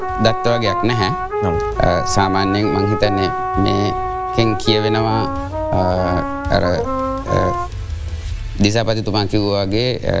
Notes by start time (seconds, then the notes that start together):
0.00 F#4
0.64 F4
0.87 F#4
1.30 G#4
1.74 F#4
2.61 G#4
3.02 F#4
4.64 G#4
5.08 C#4
5.50 D#4
5.96 C#4
6.61 C4
6.74 A#3
6.82 C4
7.25 F4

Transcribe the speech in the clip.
දත්තවගයක් නැහැ සාමාන්‍යයෙන් මංහිතන්නේ මේකෙන් කියවෙනවා දිසාපතිතුමා කිව්වාගේ